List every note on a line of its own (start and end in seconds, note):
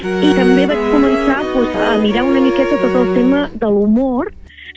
0.00 0.68 F#3
0.00 0.69 F#4
0.00 0.68 A#4
0.00 0.69 F#5
0.68 1.03 G#3
0.68 1.06 B3
0.68 1.36 G#4
0.68 1.36 E5
1.06 1.40 A#3
1.06 1.39 C#4
1.36 2.09 B3
1.36 2.08 D#4
1.36 1.70 F#4
1.36 2.05 D#5
1.73 2.07 G#4
2.07 2.76 A#3
2.07 2.77 F4
2.07 3.47 A#4
2.07 3.45 C#5
2.76 3.45 F#3
2.76 3.46 F#4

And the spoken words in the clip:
i també vaig començar pues, a mirar una miqueta tot el tema de l'humor, o